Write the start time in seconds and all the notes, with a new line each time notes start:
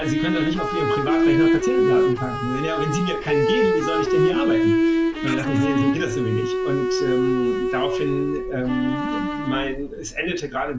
0.00 D#4
0.56 G#4
1.07 E4
1.60 F#4
2.16 G#4
3.27 A4
3.80 G#4
4.06 F#4
4.32 E4
5.15 D#4
5.42 C#4
5.95 F#4
8.67 D4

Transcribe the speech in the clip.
Sie können doch nicht auf Ihrem Privatrechner Patientendaten packen. Ja, wenn Sie mir keinen geben, wie soll ich denn hier arbeiten? Und dann dachte ich, nee, so geht das irgendwie nicht. Und ähm, daraufhin, ähm, mein, es endete gerade